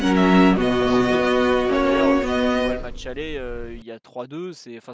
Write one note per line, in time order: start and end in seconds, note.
0.00 0.57 F#3
0.00 0.56 C#4
0.00 0.56 A#4
0.00 0.14 F#5
0.15 0.57 E5
0.56 1.11 B2
0.56 1.68 B3
0.56 2.78 F#4
0.56 1.71 D#5
1.11 1.66 B3
1.66 2.22 A#3
1.66 2.22 C#4
1.66 2.26 C#5
2.22 2.77 B3
2.22 2.78 B3
2.22 2.82 D#5